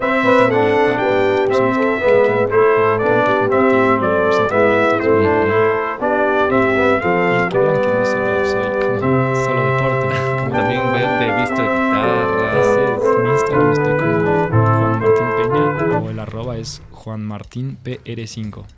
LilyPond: <<
  \new Staff \with { instrumentName = "trumpet" } { \time 4/4 \tempo 4 = 120 e''4 fis''4 g''4 e''4~ | e''4 c''4 d''4 e''4 | d''4 e''4 c''2 | d''4 e''4 f''4 d''4~ |
d''2 e''2~ | e''4 g''4. f''8 e''4 | d''2 c''4 b'4~ | b'4 a'4 c''4 b'4 | }
  \new Staff \with { instrumentName = "horn" } { \time 4/4 c''8 b'8 a'4 g'4. a'8 | b'4 a'4. g'4. | a'4 e'2 a'4 | g'2 a'4 g'4~ |
g'1~ | g'1 | a'4 b'4. a'4. | gis'4 e'4 a'4. gis'8 | }
  \new Staff \with { instrumentName = "trombone" } { \time 4/4 c'4 d'2 c'4 | b4 e'4 d'4 c'4~ | c'4 b4 c'8 d'8 e'4 | d'4 c'8 b8 c'4 b4~ |
b2 c'2~ | c'4 d'8 c'8 d'4 c'4~ | c'4 b4 c'8 e'8 f'8 b8 | e'8 d'8 c'4 e'4 f'8 e'16 d'16 | }
  \new Staff \with { instrumentName = "tuba" } { \time 4/4 c'2 b4 c'4 | gis4 a4 b4 c'4 | fis4 gis4 a2 | b4 c'4 f4 g4~ |
g2 c2~ | c4 b2 c'4 | fis4 gis4 a4 d4 | e4 a,4 a4 d8 e8 | }
>>